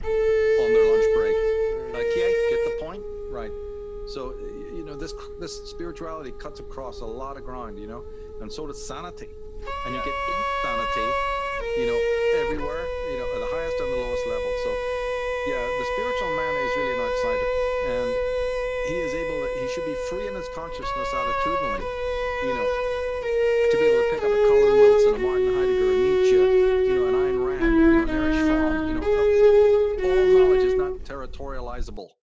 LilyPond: \new Staff \with { instrumentName = "viola" } { \time 4/4 \tempo 4 = 62 a'2 ais'4 gis'4~ | gis'1~ | gis'2 cis''2 | ais'4 b'2.~ |
b'1~ | b'4. cis''4 b'4. | ais'4 gis'4 fis'2~ | fis'8 e'8 dis'4 gis'4 fis'4 | }